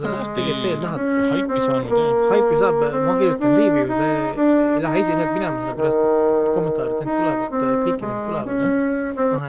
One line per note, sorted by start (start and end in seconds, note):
0.03 0.94 G#3
0.94 1.47 C#4
1.47 1.83 C4
1.89 2.91 A#3
2.91 3.37 C4
3.39 3.86 D4
3.88 4.34 D#4
4.35 4.82 D4
4.82 5.75 D#4
5.76 7.04 D#3
7.04 7.50 D#4
7.50 7.97 C4
8.00 8.44 G#3
8.44 9.14 C#4
9.16 9.38 C4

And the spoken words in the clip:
tegelikult veel tahad. haipi saanud, jah. haipi saab, ma kirjutan review, see ei lähe esilehelt minema, sellepärast et, et kommentaarid ainult tulevad, klikid ainult tulevad, on ju. noh,